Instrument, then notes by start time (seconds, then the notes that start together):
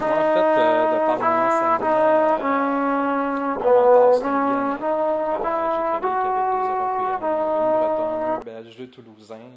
trombone
0.00 D#4
1.20 E4
1.80 D#4
2.39 C#4
3.62 B3
4.21 C#4
4.80 D#4
5.42 E4
6.02 F#4
7.21 D#4